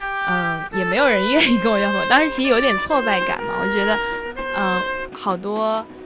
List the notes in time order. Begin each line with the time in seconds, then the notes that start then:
0.00 G4
0.72 A4
0.95 B4
1.44 C5
2.43 D5
2.89 C5
3.38 A#4
4.35 C5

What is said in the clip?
嗯，也没有人愿意跟我交朋友。当时其实有点挫败感嘛，我觉得，嗯，好多